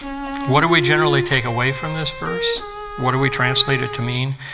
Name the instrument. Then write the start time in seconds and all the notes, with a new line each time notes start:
viola
0.01 C#4
0.65 F4
1.29 C5
2.26 A#4
2.58 G#4